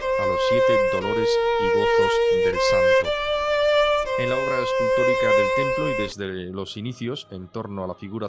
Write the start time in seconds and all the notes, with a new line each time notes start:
0.00 C5
1.00 A#4
2.52 C5
3.04 D5
4.05 C5